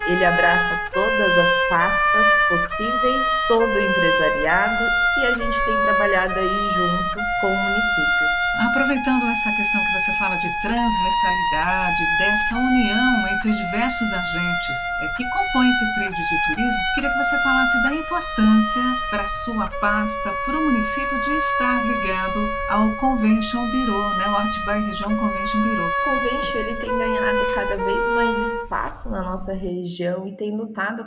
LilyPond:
\new Staff \with { instrumentName = "oboe" } { \time 4/4 \tempo 4 = 67 gis'4 c''4 d''4 dis''4 | c''4 f''4 cis''4 dis''4 | f''2 gis''2 | ais''4 gis''4 fis''4 f''4~ |
f''4 fis''4 gis''8 fis''8 f''4 | dis''2 cis''2~ | cis''2 dis''2 | cis''2 b'4 ais'4 | }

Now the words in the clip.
Ele abraça todas as pastas possíveis, todo o empresariado e a gente tem trabalhado aí junto com o município. Aproveitando essa questão que você fala de transversalidade, dessa união entre os diversos agentes é, que compõem esse trade de turismo, queria que você falasse da importância para a sua pasta, para o município, de estar ligado ao Convention Bureau, né, o Atibaia Região Convention Bureau. O Convention ele tem ganhado cada vez mais espaço na nossa região e tem lutado